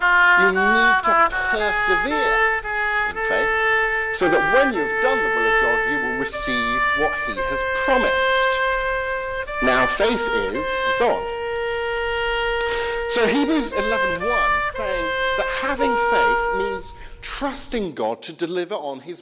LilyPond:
\new Staff \with { instrumentName = "oboe" } { \time 4/4 \tempo 4 = 114 f'4 fis'4 e'8 fis'8 gis'4 | a'4 gis'4 a'2 | g'4 a'2. | d''2 c''2~ |
c''2 d''4 ais'4 | c''4 ais'2.~ | ais'2 c''4 d''4 | c''2 ais'2 | }